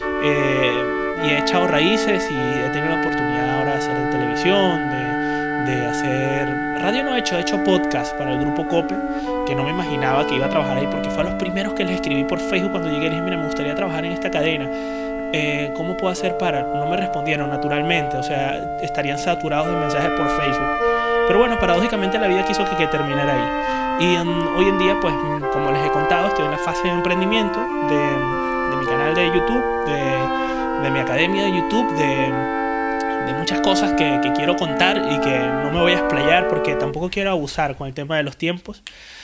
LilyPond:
<<
  \new Staff \with { instrumentName = "flute" } { \time 4/4 \tempo 4 = 52 d''4 e''4 fis''2~ | fis''1~ | fis''4 e''2.~ | e''2 f''4 fis''4 |
f''2. g''4 | a''4 ais''4 g''4 a''4~ | a''4 g''2 a''4 | g''4 f''4 e''4 d''4 | }
  \new Staff \with { instrumentName = "oboe" } { \time 4/4 a'1~ | a'1 | b'2 a'2~ | a'1~ |
a'4 d''2 dis''4~ | dis''4 d''4 c''2 | d''2 c''8 ais'8 a'4~ | a'2~ a'8 g'8 fis'4 | }
  \new Staff \with { instrumentName = "clarinet" } { \time 4/4 fis'4 cis'4 d'2~ | d'1~ | d'2 cis'2~ | cis'2 d'2~ |
d'4 a'4 ais'2 | c''4 f'4 g'4 f'4~ | f'2 e'2~ | e'4 d'4 cis'4 d'8 fis'8 | }
  \new Staff \with { instrumentName = "bassoon" } { \time 4/4 d'4 a4 d2~ | d2 d'4. cis'8 | b8 a8 g4 a2~ | a2 d2~ |
d4 d'4 ais4 dis'4 | d'8 c'8 d'4 e'4 f'8 e'8 | d'8 c'8 ais4 c'4 cis'4~ | cis'4 d'4 a4 b8 a8 | }
>>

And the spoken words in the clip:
eh, y he echado raíces y he tenido la oportunidad ahora de hacer de televisión, de, de hacer... Radio no he hecho, he hecho podcast para el grupo COPE, que no me imaginaba que iba a trabajar ahí, porque fue a los primeros que les escribí por Facebook cuando llegué les dije, mira, me gustaría trabajar en esta cadena. Eh, ¿Cómo puedo hacer para...? No me respondieron naturalmente, o sea, estarían saturados de mensajes por Facebook. Pero bueno, paradójicamente la vida quiso que, que terminara ahí. Y um, hoy en día, pues mm, como les he contado, estoy en la fase de emprendimiento de, de mi canal de YouTube, de, de, mi academia de YouTube, de, de muchas cosas que, que, quiero contar y que no me voy a explayar porque tampoco quiero abusar con el tema de los tiempos.